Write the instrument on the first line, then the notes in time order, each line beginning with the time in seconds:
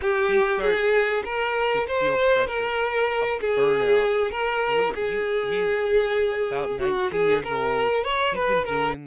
violin
0.01 G4
0.61 G#4
1.25 A#4
1.87 C5
2.46 A#4
3.40 G#4
4.31 A#4
4.95 G#4
6.79 F#4
7.12 G#4
7.43 A#4
8.04 C#5
8.34 B4
8.65 A#4